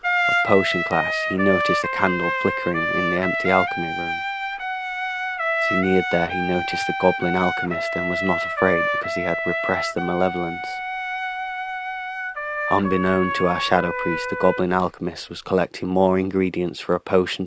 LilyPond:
\new Staff \with { instrumentName = "trumpet" } { \time 4/4 \tempo 4 = 131 f''4 e''4 dis''4 d''4 | c''2 d''4 e''8 f''8 | g''2 fis''4.~ fis''16 e''16~ | e''8. fis''4 g''2 fis''16~ |
fis''8. e''2 d''4 e''16~ | e''4.~ e''16 fis''2~ fis''16~ | fis''2. d''4 | cis''2 b'2 | }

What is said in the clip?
of potion class, he noticed a candle flickering in the empty alchemy room. As he neared there, he noticed the goblin alchemist and was not afraid because he had repressed the malevolence. Unbeknown to our shadow priest, the goblin alchemist was collecting more ingredients for a potion